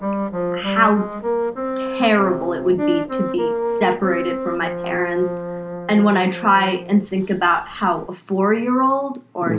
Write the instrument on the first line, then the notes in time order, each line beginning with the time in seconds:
bassoon
0.00 G3
0.31 F3
0.62 G3
0.91 G#3
1.22 A#3
1.54 C4
2.15 C3
2.77 D4
3.08 C4
3.36 A#3
4.01 C4
4.59 F3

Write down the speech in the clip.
how terrible it would be to be separated from my parents. And when I try and think about how a four year old or Mm.